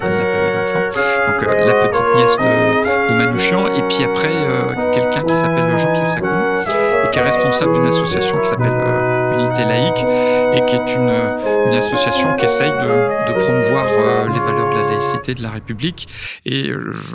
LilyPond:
<<
  \new Staff \with { instrumentName = "trumpet" } { \time 4/4 \tempo 4 = 126 fis''2 f''4 dis''4 | cis''4 dis''4 f''4 fis''4~ | fis''2. gis''4~ | gis''4 fis''4 e''4 dis''4 |
cis''2 b'2 | fis''1 | gis''2 fis''4 f''8 dis''8~ | dis''2 cis''2 | }
  \new Staff \with { instrumentName = "horn" } { \time 4/4 cis''2. c''4 | ais'4 gis'2 ais'4~ | ais'2 b'2~ | b'4 ais'4 b'8 cis''8 dis''8 b'8~ |
b'4 ais'4 fis'2 | b'1 | c''4 cis''2.~ | cis''4 c''4 gis'2 | }
  \new Staff \with { instrumentName = "trombone" } { \time 4/4 ais'2 gis'4. fis'8 | f'4 dis'4 cis'2~ | cis'2 dis'4 e'4 | dis'4 cis'4 gis'4 fis'4 |
gis'4 fis'8 e'8 dis'2~ | dis'1~ | dis'4 f'4 fis'4 gis'4 | ais'4 gis'8 fis'8 f'2 | }
  \new Staff \with { instrumentName = "tuba" } { \time 4/4 fis2 cis'4 gis4 | ais4 c'4 cis'4 fis4~ | fis2 b4 e4~ | e4 fis4 gis8 ais8 b4 |
e4 fis4 b,2~ | b,4 b2. | gis4 cis'8 c'8 ais4 gis4 | fis4 gis4 cis2 | }
>>